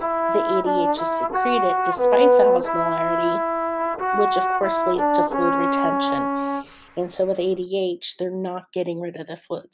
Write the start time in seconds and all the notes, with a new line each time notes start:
0.00 E4
0.64 D4
0.96 E4
1.32 F#4
1.96 B3
2.65 E4
3.98 F#4
4.62 E4
4.97 D4
5.32 C#4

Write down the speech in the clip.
the ADH is secreted despite the osmolarity, which of course leads to fluid retention. And so with ADH, they're not getting rid of the fluid.